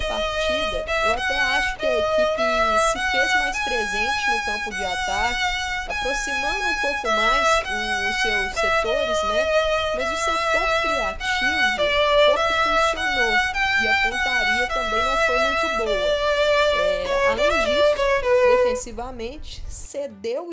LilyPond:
\new Staff \with { instrumentName = "violin" } { \time 4/4 \tempo 4 = 102 dis''4. e''8 fis''4 dis''4 | e''4 fis''4 gis''2 | fis''2 gis''2 | e''4 fis''4. e''8 dis''4~ |
dis''4 e''2 fis''4 | d''4 e''4 fis''4 g''4 | fis''4 e''2 d''4~ | d''4 cis''8 d''16 e''16 d''8 cis''8 b'4 | }